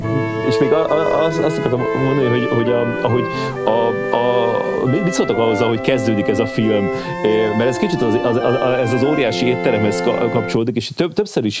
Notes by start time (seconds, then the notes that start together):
0.00 A2 E4 A4 C#5
0.43 A3
0.87 G#3 B4
1.30 E3 G#4
1.76 A3 A4 C5
1.98 G3
2.19 F#3 D4 D5
2.62 G3 G4 B4
2.86 F3
3.08 E3 G3 C5
3.32 C3 A3
3.50 G3 B3 D5
4.82 C4 E5
5.28 B3 D4 F5
5.72 C4 E5
6.58 G4 C5
7.03 F3 F4 A5
7.50 F4
7.73 E4
7.95 D4 D5
8.19 C4
8.37 A#3 G5
8.79 C4 E4 C5
9.03 F5
9.24 F3 C4 A4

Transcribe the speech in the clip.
és még az, azt akartam mondani, hogy, hogy a, ahogy a, a, mit szóltak ahhoz, ahogy kezdődik ez a film, mert ez kicsit az, az, az, ez az óriási étteremhez kapcsolódik, és több, többször is